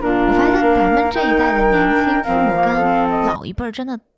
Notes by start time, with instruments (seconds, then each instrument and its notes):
0.00 bassoon A#2, clarinet D4, flute F4 A#4
0.56 bassoon A#3, flute A#4 F5
1.12 bassoon D#3, clarinet D#4, flute G5
1.69 clarinet D4
2.23 bassoon F3, clarinet C4, flute F5
2.53 clarinet A#3
2.77 clarinet C4, flute A4
3.09 flute D#5